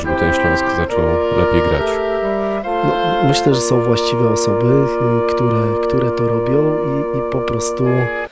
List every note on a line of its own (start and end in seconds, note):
0.00 0.89 C3
0.00 0.87 E4
0.00 0.87 G4
0.00 0.89 C5
0.87 1.76 A#3
0.87 1.75 F4
0.87 2.61 A#4
0.87 1.76 D5
1.75 2.20 A3
1.75 2.62 G4
1.75 2.63 E5
2.21 2.64 G3
2.62 3.49 A3
2.62 8.27 F4
2.62 3.49 C5
2.62 3.49 F5
3.49 8.27 A#3
3.49 7.84 A#4
3.49 8.27 D5
7.84 8.27 G#4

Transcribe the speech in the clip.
żeby ten Śląsk zaczął lepiej grać? No, myślę, że są właściwe osoby, y, które, które to robią i, i po prostu